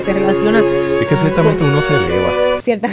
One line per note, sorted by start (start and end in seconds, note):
0.00 1.03 C#3
0.00 1.06 F4
0.00 1.05 G#4
0.00 1.58 C#5
1.05 1.32 F#3
1.05 2.60 F#4
1.05 1.29 A#4
1.29 1.57 G#3
1.29 1.55 B4
1.57 2.09 A#3
1.57 2.09 C#5
1.57 2.08 F#5
2.08 2.60 B3
2.08 2.60 B4
2.08 2.60 D5